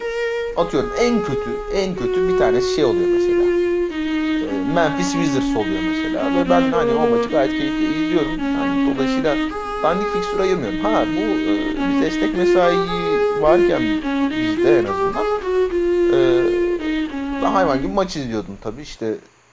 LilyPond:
\new Staff \with { instrumentName = "viola" } { \time 4/4 \tempo 4 = 107 ais'4 gis'2~ gis'8 fis'8~ | fis'4 f'2 dis'4 | cis'2 dis'4 cis'8 c'8 | ais4 dis'2 cis'4 |
c'8 dis'8 gis'2 dis'4~ | dis'4 cis'8 dis'8 f'8 g'8 gis'4 | f'8 dis'8 cis'8 dis'8 f'8 g'8 gis'8 fis'8 | f'2 dis'8 cis'4. | }